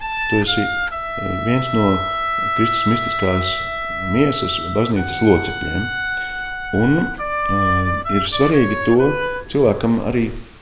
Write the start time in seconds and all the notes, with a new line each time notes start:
0.00 A5
0.46 F5
0.90 E5
4.95 F#5
7.18 D5
8.04 E5
8.31 D5
8.52 C#5
8.98 B4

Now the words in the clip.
Tu esi viens no Kristus mistiskās miesas baznīcas locekļiem. Un ir svarīgi to cilvēkam arī